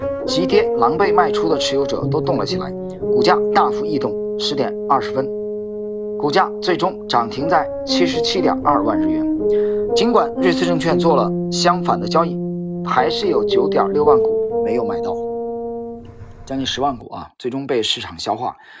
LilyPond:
\new Staff \with { instrumentName = "tuba" } { \time 4/4 \tempo 4 = 120 cis'8 c'8 ais4 gis4 cis'4 | cis4 fis4 gis2~ | gis1~ | gis2~ gis8. cis'4 c'16~ |
c'16 ais8 c'8 d'8 dis'4 gis4 ais16~ | ais8. c'4 f2~ f16~ | f2 ais8 gis8 g4 | a4 ais2. | }